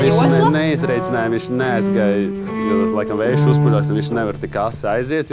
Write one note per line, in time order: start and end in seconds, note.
0.00 0.81 E3
0.81 1.63 F#3
1.65 2.47 G3
2.47 3.30 A3
3.30 4.12 D3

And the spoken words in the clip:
viņš josla? Ne, neizreicināja, viņš neaizgāja, jo, laikam, vējš uzpūžās, un viņš nevar tik asi aiziet,